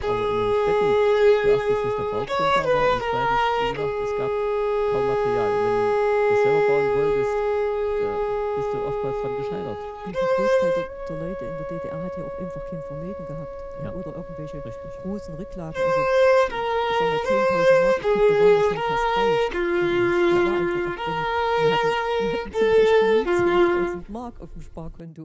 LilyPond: \new Staff \with { instrumentName = "violin" } { \time 4/4 \tempo 4 = 80 gis'2. cis''8 b'8 | ais'4 gis'2.~ | gis'1~ | gis'4. c''4 cis''4.~ |
cis''1~ | cis''4 c''4 ais'4 c''4 | gis'4 ais'4 f'2 | ais'2 a'4 f'4 | }